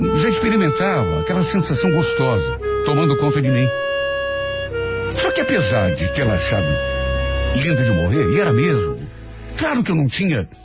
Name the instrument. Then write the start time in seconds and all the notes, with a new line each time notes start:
clarinet
0.00 A4
1.73 A#4
2.59 G#4
3.43 C#5
4.70 A#4
5.14 C5
5.99 C#5
7.65 C5
8.11 G#4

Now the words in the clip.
já experimentava aquela sensação gostosa, tomando conta de mim. Só que apesar de tê-la achado linda de morrer, e era mesmo, claro que eu não tinha